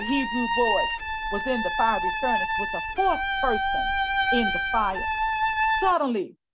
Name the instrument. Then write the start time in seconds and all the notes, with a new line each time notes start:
violin
0.00 A#5
0.99 A5
2.96 G5
4.94 A5